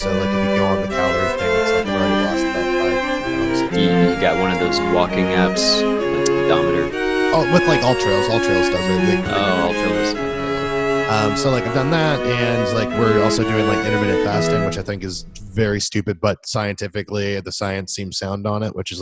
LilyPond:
<<
  \new Staff \with { instrumentName = "violin" } { \time 4/4 \tempo 4 = 130 d''2 e''4 f''4 | g''1 | f''2. dis''4~ | dis''4 cis''2 fis''4 |
gis''4 ais''4 gis''4 ais''8 gis''8 | fis''4 gis''8 fis''8 e''2~ | e''2 dis''2 | e''4 fis''2 e''4 | }
  \new Staff \with { instrumentName = "violin" } { \time 4/4 b'2 c''2 | d''4 c''2~ c''8 ais'8 | a'4 ais'4 f'4 ais'4 | gis'2. ais'4 |
cis''1~ | cis''4 c''4 gis'2~ | gis'4 fis'2. | gis'4 cis''4 b'8 a'8 gis'4 | }
  \new Staff \with { instrumentName = "viola" } { \time 4/4 g'2. a'4 | d'4 e'8 f'4 d'8 e'4 | c'4 cis'2. | c'4 f'2 fis'4 |
f'4 fis'4 f'4 fis'8 f'8 | dis'8 cis'8 dis'4 cis'2~ | cis'2 b2~ | b8 e'4. dis'4 b4 | }
  \new Staff \with { instrumentName = "cello" } { \time 4/4 g2 c'8 b8 a4 | g4 c'2 c4 | f4 ais4 gis4 fis4 | gis4 cis2 dis'4 |
cis'8 b8 ais8 b8 cis'4 fis4 | gis2 cis2~ | cis4 ais4 b2 | gis4 a4 b4 e4 | }
>>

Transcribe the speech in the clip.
So, like, if you go on the calorie thing, it's like I've already lost about five pounds, six You, pounds. you got one of those walking apps like a pedometer. Oh, with like All Trails, AllTrails does it. You like put Oh, AllTrails okay, yeah, cool. Um, so like I've done that, and like we're also doing like intermittent fasting, which I think is very stupid, but scientifically the science seems sound on it, which is